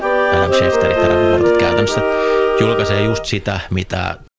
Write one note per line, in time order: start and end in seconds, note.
0.00 0.47 B3
0.00 0.93 G4
0.00 0.47 D5
0.00 0.46 G5
0.47 0.71 C4
0.47 1.39 C5
0.47 1.39 D#5
0.71 0.94 A#3
0.94 1.40 A3
0.94 1.86 F4
1.39 1.86 A#3
1.39 3.25 A#4
1.39 1.85 D5
1.86 3.24 D#3
1.86 3.24 G4
1.86 3.28 D#5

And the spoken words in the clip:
Adam Schefterit ja raportit käytännössä julkaisee just sitä, mitä